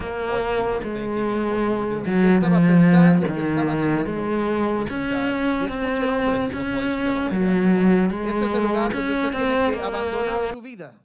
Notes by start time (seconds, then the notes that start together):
0.00 A#3
0.83 G#3
2.06 F#3
2.41 F3
3.27 D#3
4.05 G#3
4.89 C#4
5.69 C4
6.53 C#4
7.30 F#3
8.09 G#3
8.92 C#4
9.32 C4
9.73 A#3